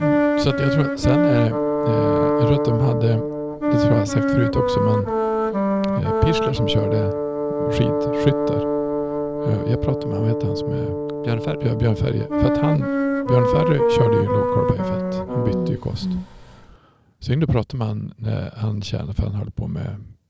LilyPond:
\new Staff \with { instrumentName = "bassoon" } { \time 4/4 \tempo 4 = 122 d'4 cis'4 d'4 d4~ | d2.~ d16 d'8.~ | d'16 cis'4 b4 a4 g8.~ | g16 a4 d2~ d8.~ |
d1~ | d1~ | d4 d'4 cis'4 b4 | ais4 b4 fis4 b,4 | }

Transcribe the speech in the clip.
Mm. Så att jag tror att sen är det, eh, jag tror att de hade, det tror jag sagt förut också, men eh, Pichler som körde skidskyttar. Eh, jag pratade med, vad heter han som är Björn Ferry. Björn, Ferry. För att han, Björn Ferry körde ju low carb high fett. Han bytte ju kost. Mm. Så ringde och pratade med han när han kände, för han höll på med